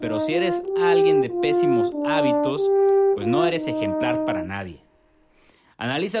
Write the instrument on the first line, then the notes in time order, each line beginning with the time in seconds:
horn
0.00 D#4
0.30 F4
0.63 G4
1.28 F4
1.92 D4
2.54 G4
3.21 F4
3.52 D#4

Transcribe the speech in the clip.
pero si eres alguien de pésimos hábitos, pues no eres ejemplar para nadie. Analiza